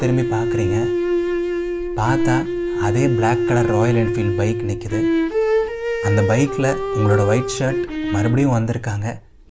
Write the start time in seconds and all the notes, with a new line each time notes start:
0.00 F4
2.05 E4
2.45 F4
4.90 E4
5.30 A4
5.68 A#4
6.45 G4
7.67 F4
7.88 D#4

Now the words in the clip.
திரும்பி பார்க்குறீங்க. பார்த்தா அதே black colour Royal Enfield bike நிற்குது அந்த பைக்கில் உங்களோட ஒயிட் ஷர்ட் மறுபடியும் வந்திருக்காங்க.